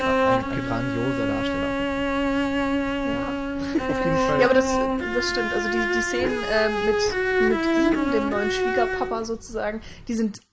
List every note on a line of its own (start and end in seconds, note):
0.00 0.41 C4
0.41 3.74 C#4
3.78 4.99 C4
4.99 6.24 F4
6.27 7.10 G#4
7.10 7.51 F#4
7.51 7.93 E4
7.94 8.32 C#4
8.32 9.15 F#4